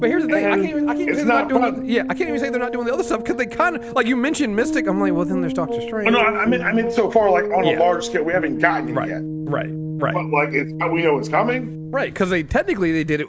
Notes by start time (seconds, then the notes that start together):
0.00 D#4
0.73 D4
1.48 C4
2.24 A#3
4.57 D#4
4.95 D4
5.29 C4
5.66 A#3
6.06 G#3
6.45 F3
6.80 A#3
7.19 G#3
7.56 A#3
8.32 D#3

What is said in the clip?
But here's the thing: I can't even, I can't even say they're not doing. fun. Yeah, I can't even say they're not doing the other stuff because they kind of like you mentioned Mystic. I'm like, well, then there's Doctor Strange. Oh, no, I mean, I mean, so far, like on Yeah. a large scale, we haven't gotten it Right. yet. right, right, But like, it's, we know it's coming. right. Because they technically they did it.